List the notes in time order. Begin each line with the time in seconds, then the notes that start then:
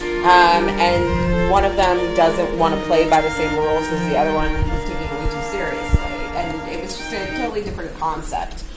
0.00 A#3 D4 F4 A#4
0.24 A3
0.51 G3 G4
0.77 A#4
1.04 F3 F4 C5
1.31 A4
1.52 A#3 A#4 D5
2.06 G#3
2.56 G3 D#4 D#5
2.84 D#3
3.07 A#3 F5
3.35 D4
3.61 D#3 D#4 G5
3.88 F3
4.15 G3
4.39 D#3
4.65 A#3 D4 F5
6.97 D#4 G5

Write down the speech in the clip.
um, and one of them doesn't want to play by the same rules as the other one. He's taking it way too seriously, and it was just a totally different concept.